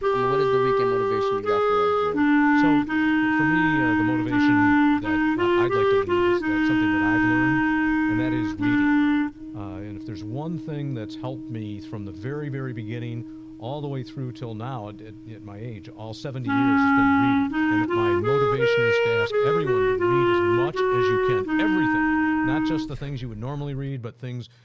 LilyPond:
\new Staff \with { instrumentName = "clarinet" } { \time 4/4 \tempo 4 = 84 g'2 gis'4 d'4 | dis'2 d'4 dis'8 f'8 | g'8 f'8 dis'2. | d'4 dis'2.~ |
dis'1~ | dis'2. cis'4~ | cis'8 dis'8 f'8 gis'8 ais'4 gis'8 fis'8 | f'4 fis'4 dis'2 | }